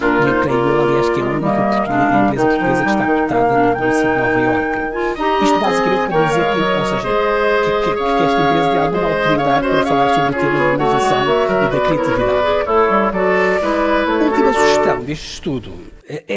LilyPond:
<<
  \new Staff \with { instrumentName = "flute" } { \time 4/4 \tempo 4 = 128 ais'8 c''8 d''2 dis''4 | f''4 g''2 f''4 | g''2~ g''8 gis''8 ais''4 | gis''4 g''8 f''8 dis''2~ |
dis''4 f''2 dis''4 | f''8 dis''8 f''4 cis''4 fis''4 | e''4 d''8 cis''8 d''4 cis''4 | d''2 cis''4 d''4 | }
  \new Staff \with { instrumentName = "oboe" } { \time 4/4 f'4 ais'2.~ | ais'1~ | ais'2. dis''4~ | dis''4 cis''2 c''4~ |
c''4 cis''2 c''4 | cis''8 c''8 cis''4 gis'4 cis''4~ | cis''8 ais'8 b'8 ais'8 b'4 e'4 | a'4 b'4. a'4. | }
  \new Staff \with { instrumentName = "clarinet" } { \time 4/4 d'8 dis'8 f'2 ais4 | d'4 dis'2~ dis'8 d'8 | dis'2~ dis'8 f'8 g'4 | gis'4 ais'2 gis'4~ |
gis'1~ | gis'8 fis'8 gis'4 f'4 fis'4~ | fis'4. e'8 fis'8 gis'8 a'4 | fis'4 e'4. fis'16 g'16 fis'4 | }
  \new Staff \with { instrumentName = "bassoon" } { \time 4/4 ais,4 ais4. gis8 g4 | gis8 g8 dis8 f8 g8 dis8 ais4 | dis2. dis'8 d'8 | c'4 ais8 gis8 fis4 gis4~ |
gis4 cis'2 gis4 | cis'2~ cis'8 b8 a8 gis8 | ais8 fis8 b2 a8 g8 | fis4 gis4 a4 d4 | }
>>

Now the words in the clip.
e eu creio eu, aliás, que é a única empresa portuguesa que está cotada na Bolsa de Nova Iorque. Isto basicamente para dizer que, ou seja, que, que, que, esta empresa tem alguma autoridade para falar sobre o tema de inovação claro. e da criatividade. Última sugestão deste estudo é,